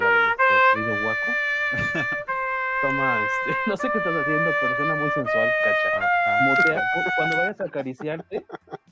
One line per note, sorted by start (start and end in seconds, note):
0.00 0.36 A#4
0.38 0.75 C5
0.75 2.25 D5
2.27 3.77 C5
3.78 5.24 D5
5.24 5.99 D#5
6.00 6.75 F5
6.76 7.49 F#5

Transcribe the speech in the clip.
la de nuestro querido Waco. Toma, este, no sé qué estás haciendo, pero suena muy sensual, cacha. Ah, ah. mutea, cuando vayas a acariciarte,